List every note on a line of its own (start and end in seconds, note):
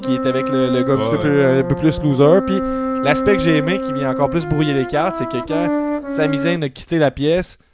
0.00 1.09 C4
1.12 2.20 F3
2.20 4.38 C4
4.38 4.92 F4
4.92 5.46 E4
5.47 6.01 D4
6.01 6.56 C#4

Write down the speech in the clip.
qui est avec le, le gars un, petit peu plus, un peu plus loser. Puis l'aspect que j'ai aimé qui vient encore plus brouiller les cartes, c'est que quand Sami Zayn a quitté la pièce,